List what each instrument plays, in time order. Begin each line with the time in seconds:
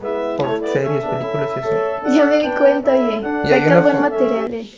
0.00 tuba G#3, trombone B3, horn E4, clarinet E5
0.40 trombone A3, tuba A3, clarinet C#5
0.60 trombone B3, clarinet D5
0.82 trombone C#4, horn A4, clarinet E5
1.02 tuba B3, trombone D4, horn G#4
1.20 tuba C#4, trombone E4, horn A4
1.61 tuba A3, trombone A4, horn C#5
2.01 tuba D4, horn D5, clarinet F#5
2.41 tuba B3, trombone D4, horn B4, clarinet G5
2.81 tuba C#4, trombone E4, horn A4, clarinet E5
3.21 tuba D4, trombone D4, clarinet F#5
4.09 tuba A3, trombone C#4, clarinet E5
4.32 horn G4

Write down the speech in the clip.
por series, películas y eso. Ya me di cuenta, oye, Y saca buen material de...